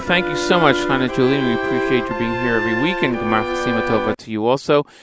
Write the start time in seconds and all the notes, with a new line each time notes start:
0.00 D4 F4 B4 F5
1.06 E4 G4 C5 G5
2.07 F4 A5
3.12 B3 D5 G5